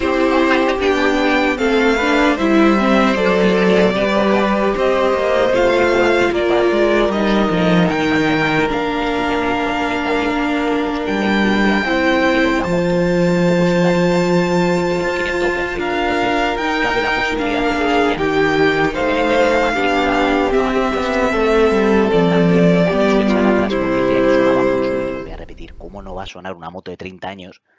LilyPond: <<
  \new Staff \with { instrumentName = "violin" } { \time 4/4 \tempo 4 = 76 c''4 g''4 f''4 e''4 | d''2 dis''4 f''4 | d''4 dis''4 g''4 f''4~ | f''2 g''2 |
a''1 | f''4 g''4 f''4 g''4 | f''2 e''2 | d''2 c''2 | }
  \new Staff \with { instrumentName = "violin" } { \time 4/4 g'2 a'8 b'8 c''4~ | c''4 b'4 c''2 | ais'1~ | ais'2. c''4~ |
c''1 | ais'2~ ais'8 gis'8 g'4 | c''4 g'2 a'4~ | a'4 g'8 f'8 e'2 | }
  \new Staff \with { instrumentName = "viola" } { \time 4/4 e'4 d'4 c'8 d'8 e'8 c'8 | a'4 g'2 f'4~ | f'4 dis'2 d'4~ | d'2. e'4 |
f'1~ | f'4 dis'4 d'4 dis'4~ | dis'4 d'4 c'2~ | c'4 b4 g2 | }
  \new Staff \with { instrumentName = "cello" } { \time 4/4 c'4 b4 a4 g4 | fis4 g4 c'8 ais8 a4 | ais8 gis8 g8 f8 dis4 ais4~ | ais2 g4 c'4 |
f2. f'4 | d'4 dis'4 ais4 dis4 | a4 b4 c'8 b8 a8 g8 | f4 g4 c2 | }
>>